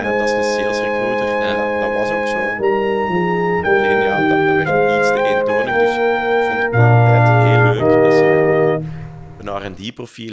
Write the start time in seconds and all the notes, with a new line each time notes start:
0.00 G#3 D#4 C5 G#5
2.58 G3 A#4 A#5
3.08 F3 G#4
3.63 G3 A#4 G5
4.13 D#3 G4
4.64 G#3 C5 F5
5.16 G5
5.47 G#5
5.66 A#3 A#4 G5
6.72 A#2 D4 F5
7.24 G#4
7.76 D#3 A#3 G4 D#5